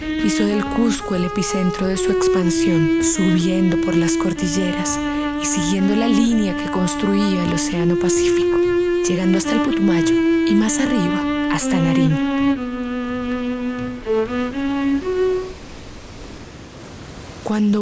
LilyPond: \new Staff \with { instrumentName = "viola" } { \time 4/4 \tempo 4 = 124 dis'4 cis'4 gis'2 | fis'4 e'4. dis'8 e'4~ | e'4 d'2. | cis'4 d'2. |
f'2. e'8 d'8 | e'2 d'2 | c'4 cis'4 b2~ | b4 a8 b8 cis'4 fis'4 | }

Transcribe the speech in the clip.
hizo del Cusco el epicentro de su expansión, subiendo por las cordilleras y siguiendo la línea que construía el Océano Pacífico, llegando hasta el Putumayo y más arriba hasta Nariño. Cuando